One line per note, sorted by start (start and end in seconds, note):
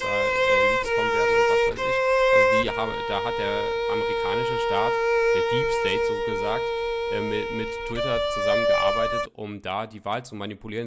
0.00 0.83 C5
0.83 1.72 A#4
1.76 2.65 C5
2.66 7.95 A#4
7.95 9.26 D5